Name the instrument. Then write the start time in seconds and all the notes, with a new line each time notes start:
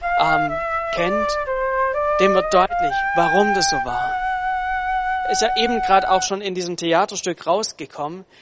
flute
0.01 F5
0.48 E5
0.97 D5
1.46 C5
1.93 D5
2.40 D#5
2.69 F5
2.89 G5
3.86 F#5